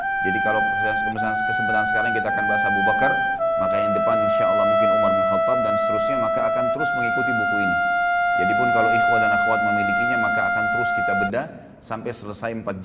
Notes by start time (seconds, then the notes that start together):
0.00 G5
1.15 F#5
2.25 G5
3.38 E5
6.77 F5